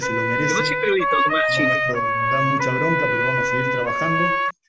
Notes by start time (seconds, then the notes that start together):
0.01 B4
0.99 C#5
1.29 D#5
1.94 C#5
2.59 B4
3.86 C#5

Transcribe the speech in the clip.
se lo merece. esto nos da mucha bronca, pero vamos a seguir trabajando